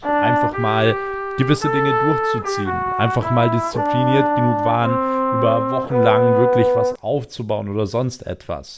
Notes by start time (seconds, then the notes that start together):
0.03 D4
0.52 G4
1.61 A4
2.44 G4
2.66 F#4
3.21 E4
3.76 D4
4.81 C4
5.89 B3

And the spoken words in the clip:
einfach mal gewisse Dinge durchzuziehen. Einfach mal diszipliniert genug waren, über Wochen lang wirklich was aufzubauen oder sonst etwas.